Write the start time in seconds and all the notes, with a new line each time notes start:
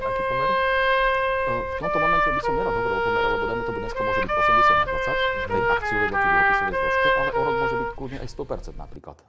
0.00 C5
1.81 D5
2.43 A#4
3.94 C5
4.27 D5
4.86 C5
5.49 A#4
5.81 G#4
6.12 G4
6.72 C5
7.32 A#4